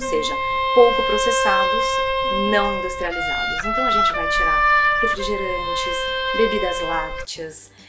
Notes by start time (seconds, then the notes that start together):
0.00 C5
3.10 F5
3.62 E5
4.13 D5
5.18 C5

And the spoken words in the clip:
seja, pouco processados, não industrializados. Então a gente vai tirar refrigerantes, bebidas lácteas